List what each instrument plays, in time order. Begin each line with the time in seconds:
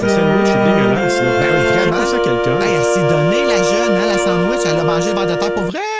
0.00 cello G3, saxophone G4, clarinet A#4, violin D#5
0.95 cello A3, saxophone F4, clarinet C5, violin F5
1.92 cello A#3, clarinet A#4, violin D5